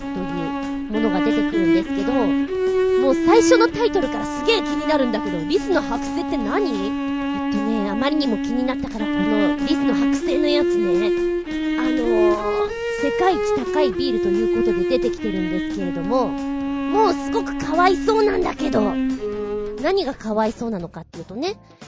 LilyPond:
\new Staff \with { instrumentName = "viola" } { \time 4/4 \tempo 4 = 97 cis'4. d'4 e'8 cis'4 | fis'4 e'4 d'2~ | d'4 cis'2.~ | cis'2~ cis'8 d'4 cis'8~ |
cis'8 f'2 dis'4 f'8 | gis'8 ais'4 gis'8 fis'8 f'4.~ | f'8 dis'4 cis'2~ cis'8~ | cis'2 c'4 gis4 | }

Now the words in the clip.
というものが出てくるんですけど、もう最初のタイトルからすげえ気になるんだけど、リスの剥製って何？えっとね、あまりにも気になったからこのリスの剥製のやつね。あのー、世界一高いビールということで出てきてるんですけれども、もうすごくかわいそうなんだけど、何がかわいそうなのかっていうとね、